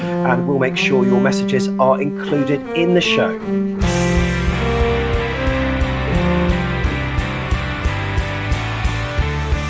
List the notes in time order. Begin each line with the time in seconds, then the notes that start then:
0.00 F3
0.76 G3
2.32 C4
2.65 A#3
3.03 A3
3.43 G3
3.81 F3
4.57 A#3
5.32 C4
6.10 F3